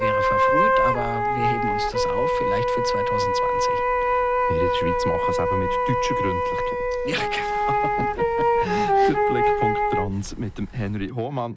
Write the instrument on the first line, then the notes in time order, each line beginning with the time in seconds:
flute
0.00 C5
0.94 G#4
1.93 B4
7.17 G#4
8.17 A#4
8.66 G#4
8.87 G4
9.13 G#4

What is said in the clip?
wäre verfrüht, aber wir heben uns das auf, vielleicht für 2020. Wir in der Schweiz machen es eben mit deutscher Gründlichkeit. Ja, genau. der Blickpunkt Trans mit dem Henry Hohmann